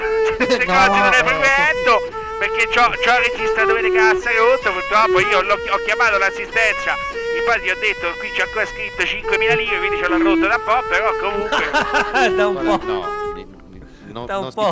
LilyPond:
\new Staff \with { instrumentName = "viola" } { \time 4/4 \tempo 4 = 143 a'4 b'8 cis''8 d''4 cis''4 | b'4 a'2 b'4 | a'8 g'8 fis'4 b'4 cis''4 | fis'8 gis'8 ais'2~ ais'8 b'8 |
cis''4 ais'4 b'2~ | b'2 a'4 gis'4 | e'4 a'2. | gis'4 fis'4 e'8 fis'8 gis'4 | }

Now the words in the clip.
certe No, cose, non le eh. frequento perché c'ho, c'ho il registratore di cassa rotto. Purtroppo io ho chiamato l'assistenza. Infatti, ho detto qui c'è ancora scritto 5.000 lire, quindi ce l'ho rotto da un po'. Però comunque. da un po'. No, non, non si po'.